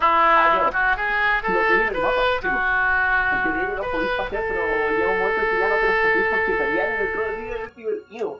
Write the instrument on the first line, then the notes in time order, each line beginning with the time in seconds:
oboe
0.00 E4
0.72 F#4
0.96 G#4
1.42 A4
1.93 B4
2.42 F#4
3.81 B4
4.33 A4